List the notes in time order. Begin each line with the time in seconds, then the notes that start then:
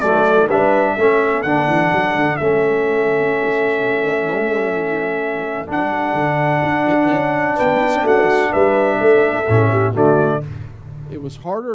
0.00 F#3 A3 A4 D5
0.48 G3 D4 B4 E5
0.93 A3 C#4 A4
1.42 D3 D4 F#5
1.67 E3
1.92 F#3
2.15 D3
2.37 A3 C#4 E5
5.67 D4 F#5
6.13 D3
6.62 D4
7.10 C#4
7.56 B3 B4 G5
8.03 A3 F#4 F#5
8.51 G3 B4 E5
9.00 A3 A4
9.48 A2 C#4
9.70 G4
9.93 D3 A3 F#4 D5